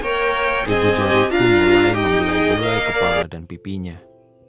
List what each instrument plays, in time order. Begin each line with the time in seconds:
0.00 cello A#3, viola A#4, violin C#5 G5
0.64 cello C4, viola G#4, violin D#5 G#5
0.98 viola G4
1.30 cello D4, viola F4, violin F5 A#5
1.92 cello D#4, viola G4, violin D#5 G5
2.27 viola G#4
2.56 cello A#3, viola A#4
2.62 violin F5
2.94 violin D5
3.10 viola G#4